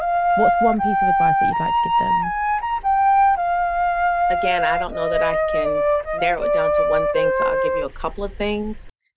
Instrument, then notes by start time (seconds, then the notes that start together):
flute
0.00 F5
0.78 G5
1.51 A#5
2.22 G#5
2.60 A#5
2.83 G5
3.36 F5
4.91 D#5
5.64 D5
6.04 D#5
6.18 F5
6.39 D5
7.13 C5